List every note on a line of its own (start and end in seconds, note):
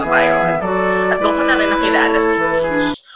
0.00 0.60 E3
0.00 0.61 B3
0.00 0.58 G#4
0.00 0.60 E5
0.59 1.18 F#3
0.59 1.18 F#4
0.59 1.18 A4
0.59 1.77 D5
1.18 1.76 G#3
1.18 2.64 E4
1.18 2.07 B4
1.78 2.36 A3
1.78 2.36 C#5
2.09 2.62 A4
2.36 2.94 E3
2.36 2.94 B4
2.62 2.91 G#4
2.69 2.94 D4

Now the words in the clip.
na tayo, Hmm. ano. At doon ko na rin nakilala si Yish.